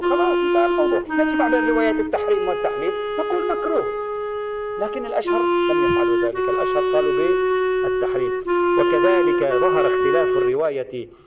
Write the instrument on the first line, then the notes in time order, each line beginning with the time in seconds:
clarinet
0.00 F4
1.06 D#4
2.10 G#4
5.24 F4
6.32 F#4
8.44 F4
9.46 F#4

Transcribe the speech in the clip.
خلاص انتهى الموضوع. نجمع بين روايات التحريم والتحليل. نقول مكروه. لكن الأشهر لم يفعلوا ذلك. الأشهر قالوا بالتحريم وكذلك ظهر اختلاف الرواية